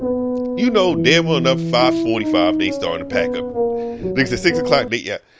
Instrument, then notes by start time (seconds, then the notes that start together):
tuba
0.00 B3
0.90 E3
1.78 E4
2.21 D#4
2.65 C#4
3.11 B3
3.53 A#3
4.01 F#3
4.49 B3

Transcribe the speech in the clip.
You know damn well enough. Five forty-five, they starting to pack up. Like at six o'clock, they yeah.